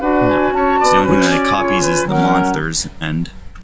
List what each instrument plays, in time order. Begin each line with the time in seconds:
0.00 bassoon D4, clarinet F#4, oboe B4, flute F#5
0.28 flute G#5
0.52 bassoon C#4, oboe C#5, flute A5
0.79 bassoon B3, oboe D5
1.02 bassoon C#4, oboe B4, flute G#5
1.31 oboe D5
1.56 bassoon C#3, clarinet F4, oboe C#5
1.81 oboe B4
2.05 bassoon F#3, clarinet C#4, oboe A#4, flute F#5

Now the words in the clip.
No. So the only Which- thing that it copies is the monsters, and